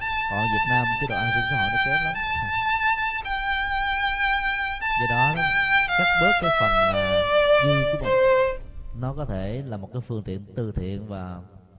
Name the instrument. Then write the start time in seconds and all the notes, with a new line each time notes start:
violin
0.00 A5
1.09 G5
2.14 A5
3.24 G5
4.80 A5
5.35 G5
5.88 F5
6.42 E5
6.93 D5
8.03 C5